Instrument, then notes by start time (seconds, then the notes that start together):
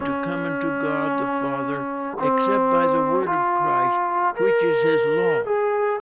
trombone
0.00 C#4
2.19 C4
3.25 F4
4.35 A#4
5.45 G#4